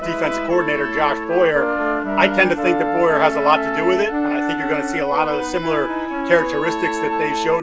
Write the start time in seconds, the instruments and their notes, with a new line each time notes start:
0.00 bassoon G#3, clarinet E4, oboe B4, flute E5
0.49 bassoon A3, oboe A4, flute C#5
1.27 oboe G4
1.51 bassoon A#3, clarinet D4, oboe F4, flute D5
1.76 bassoon A3
2.03 bassoon G3, oboe A#4, flute E5
2.29 flute F5
2.40 flute G5
2.55 bassoon D3, oboe A4, flute F5
3.06 bassoon A3, clarinet C#4, flute E5
4.07 clarinet D4, bassoon D4, flute F#5
4.56 bassoon C#4
5.06 bassoon B3, clarinet D#4, oboe B4
5.60 bassoon E4, clarinet E4, flute G#5
5.87 bassoon D#4
6.09 bassoon C#4, oboe C#5
6.37 bassoon B3
6.62 bassoon A3, flute A5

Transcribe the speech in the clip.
defensive coordinator, Josh Boyer? I tend to think that Boyer has a lot to do with it. And I think you're going to see a lot of the similar characteristics that they showed